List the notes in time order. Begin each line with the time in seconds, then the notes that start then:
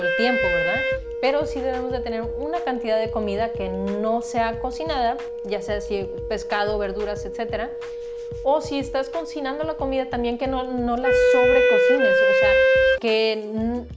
0.00 C5
0.98 A#4
11.02 B4
11.98 C5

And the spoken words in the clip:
el tiempo, ¿verdad? Pero sí debemos de tener una cantidad de comida que no sea cocinada, ya sea si pescado, verduras, etc. O si estás cocinando la comida, también que no, no la sobrecocines. O sea, que